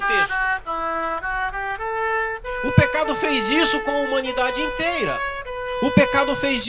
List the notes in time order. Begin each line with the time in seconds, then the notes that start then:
0.00 G4
0.28 F#4
0.65 E4
1.21 F#4
1.52 G4
1.78 A4
2.44 B4
3.03 A4
4.24 B4
4.84 C#5
5.45 B4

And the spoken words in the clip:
texto. O pecado fez isso com a humanidade inteira. O pecado fez